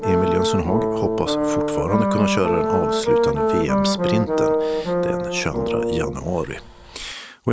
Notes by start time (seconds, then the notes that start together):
0.00 A3
0.65 A2
1.24 D3
1.86 G3
2.42 A3
3.04 A#3
3.33 A3
3.67 G3
3.97 F3
4.25 D#3
4.84 F3
5.52 A#2